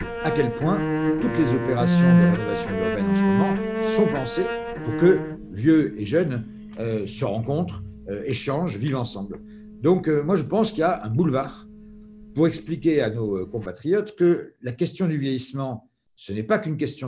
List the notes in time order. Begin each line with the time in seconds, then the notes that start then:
0.01 A#3
0.63 D#3
1.19 A#2
1.78 F3
2.35 A#3
2.70 A3
2.98 G3
3.56 A3
4.16 A#3
4.76 D#3
5.34 G#3